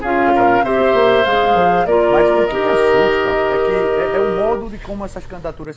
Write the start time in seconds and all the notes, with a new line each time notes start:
0.00 C#4 F4 G#4 F5
0.35 A#4
0.63 C4 G4 C5 E5
0.93 A#3
1.25 G#3 G#4 F5
1.54 F3
1.85 A#3 F4 A#4 D5
2.46 D#3 G4 D#5